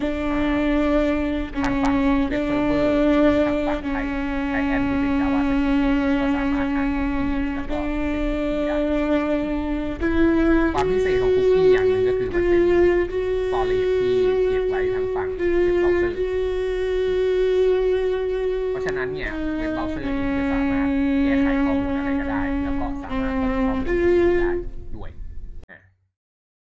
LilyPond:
\new Staff \with { instrumentName = "viola" } { \time 4/4 \tempo 4 = 78 d'2 cis'4 d'4~ | d'4 cis'2.~ | cis'2 d'2~ | d'4 e'4 fis'2 |
f'4 fis'2. | f'4 fis'2.~ | fis'4 dis'4 cis'2~ | cis'2 c'4 f'4 | }